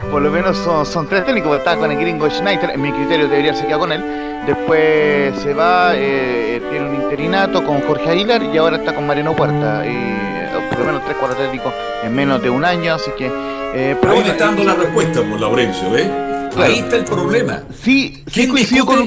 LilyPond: <<
  \new Staff \with { instrumentName = "flute" } { \time 4/4 \tempo 4 = 109 d''2 e''4 fis''4 | g''4 a''4 g''4 fis''4~ | fis''4 e''2. | d''4 e''4 d''4 e''4 |
fis''2 g''2~ | g''4 f''4 dis''2 | e''4 fis''4 gis''2 | fis''4 f''4 dis''4 cis''4 | }
  \new Staff \with { instrumentName = "violin" } { \time 4/4 b'2 c''2 | b'4 a'2. | b'2 a'4 ais'4 | fis'8 d'8 a'8 g'8 fis'8 d'8 a'4~ |
a'2 b'4 c''4 | ais'8 c''8 d''4 dis''8 cis''8 c''4 | cis''4 b'2. | ais'4 gis'4 fis'8 f'4. | }
  \new Staff \with { instrumentName = "viola" } { \time 4/4 g'2. a'4 | d'4 e'2 d'4~ | d'2 cis'2 | d'8 g'8 cis'4 d'8 g'8 cis'4 |
d'2. dis'8 f'8 | g'8 gis'8 ais'2 gis'4~ | gis'4 fis'4 e'4 dis'4 | cis'2 c'4 gis4 | }
  \new Staff \with { instrumentName = "double bass" } { \time 4/4 g2 c'4 a4 | b4 cis'2 d'4 | b4 g4 a8 g8 fis4 | b4 a4 b4 a4 |
d'4 d4 g4 c'8 d'8 | dis'4 gis4 g4 gis4 | cis'4 dis'4 e'4 e4 | fis4 gis4 gis,4 cis4 | }
>>